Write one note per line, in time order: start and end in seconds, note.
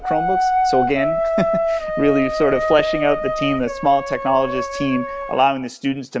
0.00 0.91 F#5
0.94 1.79 E5
1.79 3.61 D#5
3.64 5.44 C#5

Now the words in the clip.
Chromebooks. So again, really sort of fleshing out the team, the small technologist team, allowing the students to